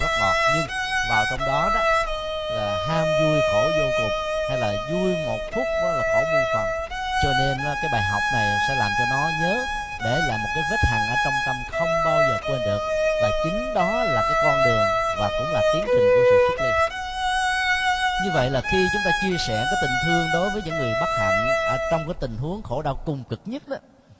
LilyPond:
\new Staff \with { instrumentName = "violin" } { \time 4/4 \tempo 4 = 87 e''4 fis''4 e''4 dis''4~ | dis''1 | e''2 fis''4 gis''4~ | gis''2~ gis''8 fis''8 gis''4~ |
gis''4 e''4 dis''2 | e''2 dis''4 b'4 | e''8 fis''2~ fis''8 gis''4 | fis''2 e''2 | }